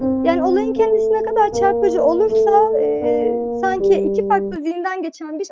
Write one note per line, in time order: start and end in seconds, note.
0.00 0.76 C4
0.76 1.52 A3
1.52 2.28 A#3
2.29 3.00 A3
3.00 3.76 A#3
3.79 4.55 G3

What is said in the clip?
Yani, olayın kendisi ne kadar çarpıcı olursa, eee, sanki 2 farklı zihinden geçen bir iş